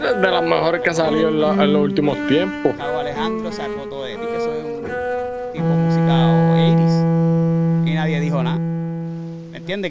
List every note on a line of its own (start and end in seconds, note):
0.00 1.03 B3
1.06 1.41 A3
1.42 2.10 G3
2.10 2.79 D4
2.79 3.14 B3
3.14 3.49 A3
3.49 4.15 G#3
4.15 4.84 A#3
4.88 5.57 B3
5.57 9.71 E3